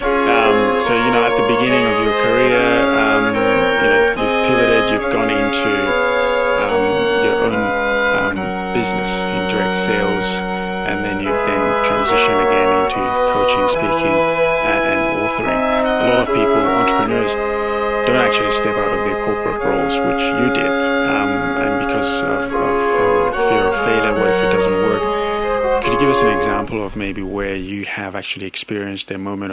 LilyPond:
<<
  \new Staff \with { instrumentName = "oboe" } { \time 4/4 \tempo 4 = 72 cis''2 dis''4 f''4 | g''4 gis''4 f''2 | fis''4 f''4 fis''2~ | fis''4. e''2 dis''8~ |
dis''8 gis''2~ gis''8 fis''8 e''8~ | e''8 dis''2. f''8~ | f''2. cis''4 | fis''8 f''8 fis''8 dis''4. cis''4 | }
  \new Staff \with { instrumentName = "violin" } { \time 4/4 gis'4 ais'8 cis''4 c''8 cis''4~ | cis''4 dis''4 cis''2~ | cis''4 b'4 ais'2~ | ais'4. b'4 cis''4 b'8~ |
b'2~ b'8 e''8 dis''8 gis'8 | ais'8 c''2. cis''8~ | cis''2. gis'4 | cis''2~ cis''8 c''8 gis'4 | }
  \new Staff \with { instrumentName = "trombone" } { \time 4/4 f'2 gis'2 | ais'4 gis'2. | cis'1~ | cis'4. gis'4 fis'4.~ |
fis'8 e'2 dis'4 e'8 | fis'8 gis'2.~ gis'8~ | gis'2. f'4 | fis'8 gis'8 ais'4 gis'8. fis'16 f'4 | }
  \new Staff \with { instrumentName = "bassoon" } { \time 4/4 cis'8 c'8 ais4 gis4 cis'4 | c'8 ais8 c'4 cis'4 b4 | ais4 gis4 fis2~ | fis4. gis4 ais4 b8~ |
b8 e4 e'4 c'4 cis'8~ | cis'8 gis2. cis'8~ | cis'2.~ cis'8 b8 | ais8 gis8 fis4 gis4 cis4 | }
>>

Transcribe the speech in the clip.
Um, so, you know, at the beginning of your career, um, you know, you've pivoted, you've gone into um, your own um, business in direct sales, and then you've then transitioned again into coaching, speaking, uh, and authoring. A lot of people, entrepreneurs, don't actually step out of their corporate roles, which you did, um, and because of, of um, fear of failure, what if it doesn't work? Could you give us an example of maybe where you have actually experienced a moment